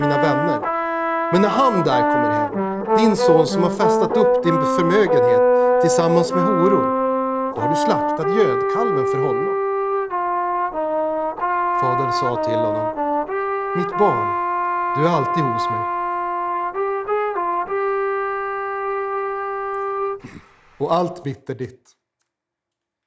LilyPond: \new Staff \with { instrumentName = "trombone" } { \time 4/4 \tempo 4 = 95 d'4 e'2 d'4 | g8 a8 b8 g8 a8 b8 c'4 | b2 c'2 | d'4 g'2. |
f'4 dis'4 f'4. dis'8~ | dis'8 d'8 g'4 f'2~ | f'2~ f'8 g'8 gis'8 f'8 | g'1 | }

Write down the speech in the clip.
mina vänner. Men när han där kommer hem, din son som har festat upp din förmögenhet tillsammans med horor, då har du slaktat gödkalven för honom. Fadern sa till honom, mitt barn, du är alltid hos mig. Och allt mitt är ditt.